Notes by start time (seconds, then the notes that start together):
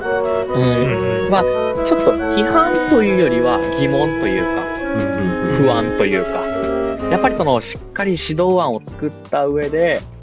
0.00 A#3 F#4 C#5 F#5
0.23 E5
0.46 B3 B4 D#5
0.88 F#3 A#4 C#5
1.31 B3 B4 D#5
1.53 A3
1.75 G#3 E4 E5
2.17 A3 C#5 F#5
2.60 B3 D#4 B4
3.04 E3 E4 G#5
4.36 E4
4.77 C#4 C#5
5.23 C4 D#4 G#4
6.08 C#4 E5
6.54 A#3 G4
6.97 G#3 C4 G#4 D#5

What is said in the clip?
うん。うんうん。ちょっと批判というよりは疑問というか、不安というか、やっぱりそのしっかり指導案を作った上で、